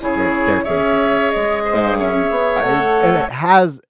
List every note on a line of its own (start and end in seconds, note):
0.00 0.66 C#3
0.00 0.65 E4
0.00 0.64 G#4
0.00 0.64 C#5
0.64 1.33 C#4
0.64 2.63 G#4
0.64 1.62 C#5
0.64 1.29 E5
1.29 1.95 D#5
1.35 2.00 G#3
1.64 1.97 C5
1.99 2.30 C#4
1.99 3.29 C#5
1.99 2.61 E5
2.30 2.61 B3
2.61 3.27 A3
2.61 3.29 A4
2.61 3.27 F#5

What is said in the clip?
scare staircase is expert. Um, I And it has